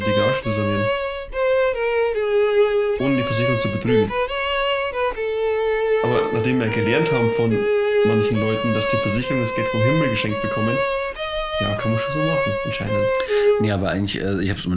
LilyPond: \new Staff \with { instrumentName = "violin" } { \time 4/4 \tempo 4 = 140 c''4 cis''2 c''4 | ais'4 gis'2 cis''4~ | cis''4 a'8 b'8 cis''4. b'8 | a'2.~ a'8 ais'8~ |
ais'4. gis'2 cis''8~ | cis''4. c''2~ c''8 | cis''2 dis''4. cis''8~ | cis''2 c''4 gis'4 | }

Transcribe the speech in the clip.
die Garage zu sanieren. Ohne die Versicherung zu betrügen. Aber nachdem wir gelernt haben von manchen Leuten, dass die Versicherung das Geld vom Himmel geschenkt bekommen, ja, kann man schon so machen, anscheinend. Nee, aber eigentlich, äh, ich habe es noch